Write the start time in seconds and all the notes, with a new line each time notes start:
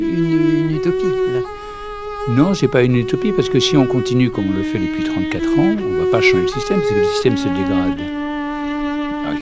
0.00 E4
0.72 F#4
1.44 G#4
2.90 F#4
4.33 D#4
5.39 E4
5.79 F#4
6.51 G#4
7.24 C#4
7.96 D4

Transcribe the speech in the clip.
une, une, utopie là? Non, c'est pas une utopie parce que si on continue comme on le fait depuis 34 ans, on va pas changer le système parce que le système se dégrade. Alors il